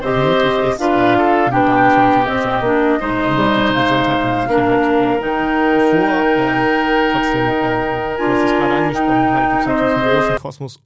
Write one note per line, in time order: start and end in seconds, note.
0.00 0.75 C4
0.00 0.77 G4
0.00 0.74 C5
0.00 0.77 D#5
0.78 1.52 D4
0.78 1.50 F4
0.78 1.17 B4
0.78 1.51 F5
1.18 1.51 A4
1.50 2.26 B3
1.50 2.24 D4
1.50 2.99 G4
1.50 2.25 G5
2.25 2.62 C4
2.25 2.60 C4
2.25 3.73 D#5
2.60 2.97 A#3
2.60 2.99 D4
2.99 3.36 G#3
2.99 4.48 D#4
2.99 4.48 C5
3.36 3.73 G3
3.73 4.47 G#3
3.73 5.20 F5
4.47 5.20 A#3
4.47 5.19 D4
4.47 9.67 A#4
5.19 7.42 D#3
5.19 8.15 D#4
5.19 8.16 G5
7.44 8.19 D#4
8.16 8.92 D4
8.16 8.91 F4
8.16 8.90 G#5
8.92 10.02 D#4
8.92 9.64 D#4
8.92 9.66 G5
9.64 10.37 C4
9.64 10.37 C5
9.64 10.37 D#5
10.02 10.37 G#4